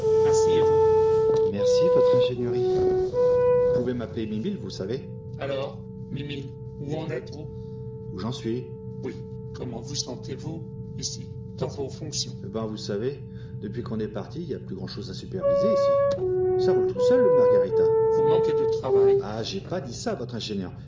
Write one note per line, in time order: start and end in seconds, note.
0.00 1.54 A4
1.55 2.32 B4
2.35 3.12 F#4
3.12 3.88 B4
3.88 15.40 A4
15.40 16.17 C#5
16.17 16.94 F#4
16.95 17.69 B4
17.69 18.84 A4
18.87 19.26 G4